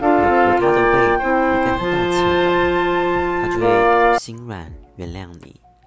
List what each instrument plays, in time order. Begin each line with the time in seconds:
0.00 bassoon D4, clarinet F4, oboe A4, flute F5
0.28 bassoon C4
0.59 bassoon A#3, oboe D5, flute G5
1.18 bassoon C4, clarinet E4, oboe C5
1.78 bassoon F3, clarinet F4, flute A5
3.60 bassoon A#3, oboe D5, flute F5